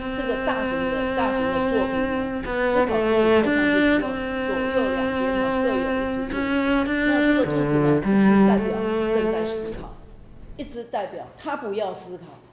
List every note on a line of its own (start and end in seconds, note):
0.00 2.43 C4
2.45 2.87 B3
2.87 3.44 A3
3.44 4.01 D4
4.01 6.29 C4
6.31 6.86 C#4
6.86 7.43 D4
7.45 8.02 D3
8.04 8.57 G3
8.57 9.72 A3